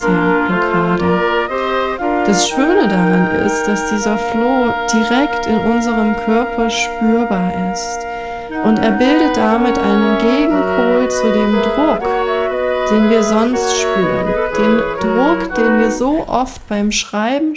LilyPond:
<<
  \new Staff \with { instrumentName = "flute" } { \time 4/4 \tempo 4 = 120 ais'4 c''4 d''4 dis''4 | f''4 g''2. | f''1~ | f''1~ |
f''4 fis''2. | e''2 dis''4 e''4 | fis''8 e''8 dis''4 e''4 fis''8 e''8 | dis''4 cis''2 b'4 | }
  \new Staff \with { instrumentName = "oboe" } { \time 4/4 f'2 ais'4 c''4 | ais'1~ | ais'1~ | ais'1~ |
ais'2 b'4 cis''4~ | cis''4 ais'4 b'2 | cis''4 b'2 cis''4~ | cis''8 b'4. ais'4 fis'4 | }
  \new Staff \with { instrumentName = "clarinet" } { \time 4/4 d'4 f'2 g'4 | f'4 dis'2. | d'1~ | d'1~ |
d'4 dis'2 cis'4~ | cis'4 fis'2 gis'4 | fis'2 gis'4 fis'4~ | fis'8 gis'16 a'16 gis'4 fis'8 e'8 dis'4 | }
  \new Staff \with { instrumentName = "bassoon" } { \time 4/4 ais4 a4 ais4 c'4 | d'4 dis'4 dis2 | ais1~ | ais1~ |
ais4 dis'8 cis'8 b4 ais4~ | ais4 fis4 b4 ais8 gis8 | ais4 b4 gis4 ais4 | b4 e4 fis4 b,4 | }
>>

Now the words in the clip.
der Blockade. Das Schöne daran ist, dass dieser Floh direkt in unserem Körper spürbar ist. Und er bildet damit einen Gegenpol zu dem Druck, den wir sonst spüren. Den Druck, den wir so oft beim Schreiben